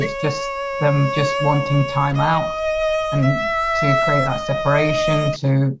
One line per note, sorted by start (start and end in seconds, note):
0.00 2.12 C#5
2.15 3.22 D#5
3.22 4.29 E5
4.29 5.36 D#5